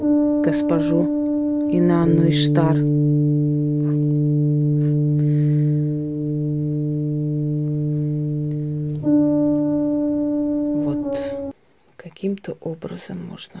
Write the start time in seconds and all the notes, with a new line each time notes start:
0.00 D4
2.03 D3
9.03 D4
11.01 C#4